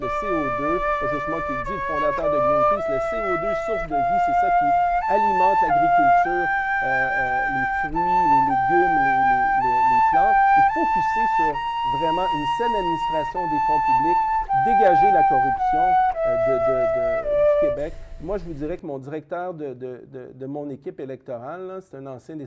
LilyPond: \new Staff \with { instrumentName = "flute" } { \time 4/4 \tempo 4 = 108 d''2. cis''4 | d''4 e''2 f''4~ | f''4 a''4~ a''16 f''4 g''8.~ | g''2~ g''16 a''4 g''8.~ |
g''4~ g''16 a''4 g''4 a''8.~ | a''8. ais''2.~ ais''16 | a''2 g''2 | fis''4 e''2 d''4 | }